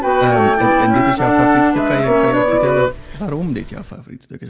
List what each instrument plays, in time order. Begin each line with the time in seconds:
0.00 bassoon B3, clarinet F#4, oboe B4, flute G5
0.31 bassoon A3, oboe C#5
0.55 bassoon B3, clarinet E4, oboe D5
0.87 bassoon C#4, oboe E5
1.17 bassoon D4, clarinet D4, oboe A4, flute F#5
1.73 bassoon G#3, oboe B4, flute E5
2.02 bassoon A#3, clarinet C#4, oboe C#5
2.29 bassoon B3, clarinet D4, flute D5
2.47 clarinet E4
2.59 clarinet F#4, oboe B4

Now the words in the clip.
Ehm, en, en dit is jouw favoriet stuk. Kan je, kan je ook vertellen waarom dit jouw favoriet stuk is?